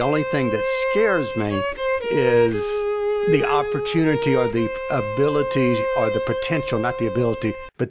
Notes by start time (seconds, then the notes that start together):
0.00 C5
1.49 C#5
1.76 C5
2.01 A#4
2.52 G#4
4.02 A#4
4.55 C5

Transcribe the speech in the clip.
only thing that scares me is the opportunity or the ability or the potential, not the ability, but